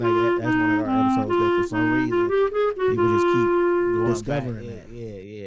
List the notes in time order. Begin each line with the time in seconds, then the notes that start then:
0.00 F4
0.41 D#4
0.83 C4
1.26 F4
1.69 D#4
2.08 F4
2.28 G4
2.51 G#4
2.76 F#4
2.95 F4